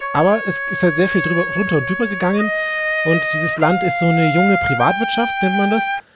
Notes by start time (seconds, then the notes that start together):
0.00 C#5
2.38 D#5
3.61 F5
4.79 G5